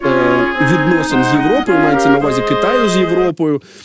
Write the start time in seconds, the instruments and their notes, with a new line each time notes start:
0.00 bassoon C#4, clarinet F4, oboe G#4, flute C#5
0.53 bassoon C4, clarinet D#4, flute G#5
1.08 bassoon G#3, oboe C5, flute F#5
1.38 oboe D#5
1.65 bassoon C#4, clarinet F4, oboe G#4, flute F5
1.92 clarinet G4, oboe A#4
2.19 bassoon G#3, clarinet G#4, oboe C5, flute D#5